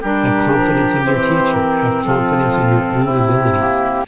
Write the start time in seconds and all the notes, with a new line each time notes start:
0.00 G3 D4 G4 A#4
0.54 F3
1.02 E3 C4 C5
1.52 A#4
2.04 F3 F4 A4
3.03 C3 E4 G4
3.57 A#3